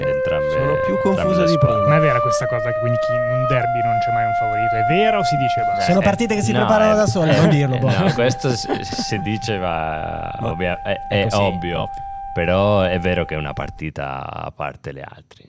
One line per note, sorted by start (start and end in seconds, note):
0.00 1.19 C5
1.19 2.38 D5
2.38 3.58 D#5
3.58 5.98 F5
5.98 13.78 G5